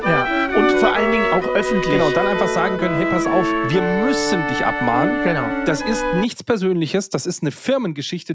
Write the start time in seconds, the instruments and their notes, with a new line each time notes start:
0.00 bassoon B3, viola G4, oboe D5, trumpet G5
0.24 bassoon C#4, viola E4, oboe E5
0.48 bassoon D4, viola F#4, oboe D5, trumpet F#5
0.72 oboe B4
0.93 bassoon A#3, viola G4, oboe C#5, trumpet E5
1.20 viola F#4
1.39 bassoon B3, oboe B4, trumpet D#5
2.32 bassoon A3
2.78 bassoon G#3, viola E4, trumpet E5
3.24 bassoon A3, oboe A4, trumpet C#5
3.70 bassoon D3, viola D4, trumpet F#5
4.88 bassoon D4
5.36 bassoon C#4
5.79 bassoon B3, oboe B4, trumpet G#5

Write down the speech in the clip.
Ja. Und vor allen Dingen auch öffentlich. Genau, und dann einfach sagen können, hey, pass auf, wir müssen dich abmahnen. Genau. Das ist nichts Persönliches, das ist eine Firmengeschichte.